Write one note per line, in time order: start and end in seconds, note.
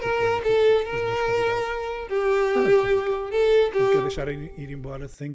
0.00 0.41 A#4
0.43 0.84 A4
0.85 2.08 A#4
2.08 3.30 G4
3.30 3.72 A4
3.73 4.14 G4